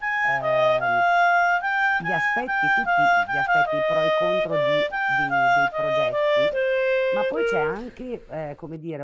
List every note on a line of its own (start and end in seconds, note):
0.00 0.41 G#5
0.41 0.80 D#5
0.80 1.60 F5
1.60 2.01 G5
2.02 2.43 G#5
2.46 2.85 G5
2.85 3.25 F5
3.26 3.47 G5
3.47 3.65 F5
3.65 4.47 D#5
4.49 4.90 D5
4.90 5.29 G5
5.29 5.70 F5
5.71 6.11 D#5
6.11 6.52 D5
6.52 7.34 C5
7.34 7.74 A#4